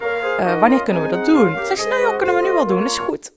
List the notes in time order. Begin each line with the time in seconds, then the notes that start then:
0.00 A#3 A#4 C#5 F5
0.22 G#4 C5
0.43 D#4 F#4 A#4 D#5
0.66 C#4 F4
0.88 C4 D#4 G#4 G#5
1.13 F#5
1.33 C#4 F4 F5
1.52 G4 A#4
1.76 G#3 G#4 C5 D#5
2.01 F#4
2.21 A3 F4 F5
2.41 D#5
2.63 A#3 A#4 C#5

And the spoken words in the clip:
wanneer kunnen we dat doen? Zeg ze, nou joh, kunnen we nu wel doen, dat is goed.